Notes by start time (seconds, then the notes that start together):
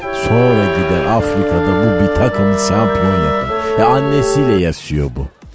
0.00 E4 G4 C#5 G5
1.14 D4 A4 D5 F5
2.29 G3 A#4 E5
3.46 A3 A4 C#5
4.03 G4